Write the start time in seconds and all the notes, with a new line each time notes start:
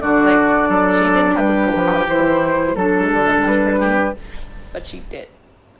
0.00 D3 D4 F#4 D5
0.68 F#3 A4
1.35 G3 G4 B4
1.75 F3
2.06 E3 E4 C5
2.75 F#3 D4 A4
3.12 D3
3.44 G3 B4
3.79 G4